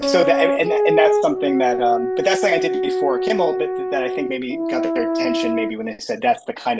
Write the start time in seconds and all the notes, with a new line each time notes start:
0.00 C#4
0.62 G#4
1.27 F#4
4.49 E4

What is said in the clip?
So that and and that's something that um, but that's something I did before Kimmel, but that I think maybe got their attention maybe when they said that's the kind